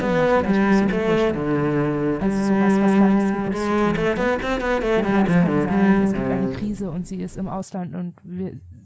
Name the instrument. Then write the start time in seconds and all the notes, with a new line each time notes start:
cello
0.00 B3
0.44 G3
0.91 A3
1.34 D3
2.20 G3
3.51 G#3
3.96 A3
4.16 B3
4.42 C4
4.60 B3
4.81 A3
5.03 G3
5.27 F3
5.46 D3
5.69 G3
6.13 C3